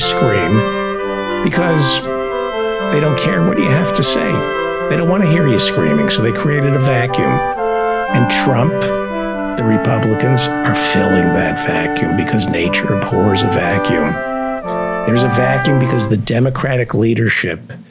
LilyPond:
<<
  \new Staff \with { instrumentName = "flute" } { \time 4/4 \tempo 4 = 119 f''4 d''2 c''4 | e''2 d''2 | e''2 d''2~ | d''4 e''8 f''8 g''4 f''4 |
g''4 d''4 e''2 | fis''1~ | fis''4 d''4 fis''4 d''4 | e''4 d''2 c''4 | }
  \new Staff \with { instrumentName = "oboe" } { \time 4/4 c''2 b'4 g'4 | c''2. b'4 | c''2 b'2~ | b'4 c''4 d''4 c''4~ |
c''4 b'2 a'4~ | a'1~ | a'4 b'4 a'4 g'4~ | g'4 a'4 g'2 | }
  \new Staff \with { instrumentName = "clarinet" } { \time 4/4 a'4 g'4. f'8 e'4 | g'4 a'2 g'4~ | g'1~ | g'2. a'4 |
d'4 g'4 e'8 d'8 cis'4 | d'1~ | d'2 c'4 d'4 | c'4 a4 b4 e'4 | }
  \new Staff \with { instrumentName = "bassoon" } { \time 4/4 f4 g4 g,4 c4 | c'8 b8 a8 g8 f4 g4 | c8 d8 e8 f8 g2~ | g4 c'4 b4 a4 |
g2. a4 | d1~ | d4 g4 a4 b4 | c'4 f4 g4 c4 | }
>>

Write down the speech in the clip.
scream because they don't care what you have to say. They don't want to hear you screaming. So they created a vacuum. And Trump, the Republicans, are filling that vacuum because nature abhors a vacuum. There's a vacuum because the Democratic leadership